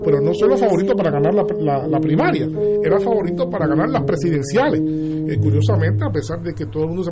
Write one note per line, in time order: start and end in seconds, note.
0.00 0.36 G#3
0.38 1.09 G3
1.09 1.80 G#3
1.81 2.53 D#3
2.54 2.87 G#3
2.87 3.21 G3
3.21 3.57 F3
3.58 3.94 D#3
3.96 4.65 C#3
4.65 5.34 D#3
5.34 6.06 G#2